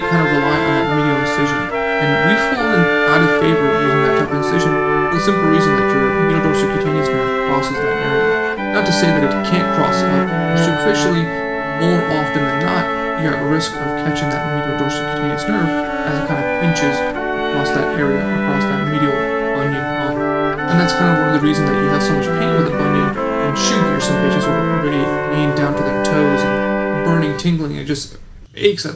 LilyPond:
<<
  \new Staff \with { instrumentName = "oboe" } { \time 4/4 \tempo 4 = 70 f''2 g''4 f''4 | e''4 d''2. | e''4 fis''4 g''8. e''4~ e''16 | fis''4 e''2. |
fis''2. g''4 | fis''4 e''2 fis''8 e''8 | fis''4 d''4 e''8 d''8 c''4~ | c''2 b'2 | }
  \new Staff \with { instrumentName = "trumpet" } { \time 4/4 c''4 d''4 e''4 d''4 | cis''4 a'4 b'2 | c''2 b'4 a'4~ | a'1~ |
a'2. b'4 | fis'4 b'4 a'4. g'8 | a'4 g'4. fis'8 e'4 | d'8 e'8 fis'4 g'2 | }
  \new Staff \with { instrumentName = "horn" } { \time 4/4 a'2 ais'4 a'4~ | a'8 g'8 fis'4 g'2~ | g'4 a'4 d'4 cis'4 | d'4 cis'2. |
d'1~ | d'2 cis'4 d'4 | c'4 b2 c'8 b8 | a4 d'2. | }
  \new Staff \with { instrumentName = "cello" } { \time 4/4 f'8 e'8 d'4 cis'4 d'4 | a4 d4 g2 | c'4 a4 g4. fis8 | e8 d8 a2. |
d2 d'8 cis'8 b4 | a4 g4 a4 d4~ | d4 g4 e8 g8 a8 g8 | fis8 e8 d4 g2 | }
>>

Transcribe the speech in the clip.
kind of rely on that medial incision. And we've fallen out of favor using that type of incision for the simple reason that your medial dorsocutaneous nerve crosses that area. Not to say that it can't cross up more superficially, but more often than not, you're at risk of catching that medial dorsocutaneous nerve as it kind of pinches across that area, across that medial bunion bump. And that's kind of one of the reasons that you have so much pain with a bunion in shoe gear. Some patients will radiate pain down to their toes and the burning, tingling, it just aches